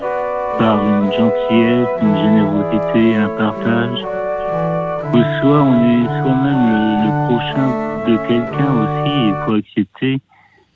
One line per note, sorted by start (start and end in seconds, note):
0.00 0.51 B3
0.00 1.02 F#4
0.00 2.00 B4
0.00 1.00 D5
0.51 1.01 A3
1.00 1.52 G#3
1.00 2.01 B3
1.00 2.50 E5
1.52 1.99 F#3
1.99 2.99 E3
1.99 4.01 E4
1.99 2.50 A4
2.51 3.00 G#4
2.51 3.01 D5
3.00 3.52 A3
3.00 9.50 A4
3.00 4.02 C#5
3.53 4.00 G3
4.00 4.50 F#3
4.00 5.00 F#4
4.00 5.02 D5
4.50 5.00 E3
5.00 5.52 D3
5.00 6.50 E4
5.00 6.02 E5
5.52 6.02 C#3
6.02 6.50 D3
6.02 7.51 F#5
6.50 7.00 F#3
6.50 8.00 D4
7.02 7.48 D3
7.48 8.48 A3
7.48 8.51 E5
8.00 8.50 C#4
8.50 9.50 D3
8.50 9.50 F#4
8.50 9.50 D5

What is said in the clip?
par une gentillesse, une générosité, un partage, ou soit on est soi-même le, prochain de quelqu'un aussi. Il faut accepter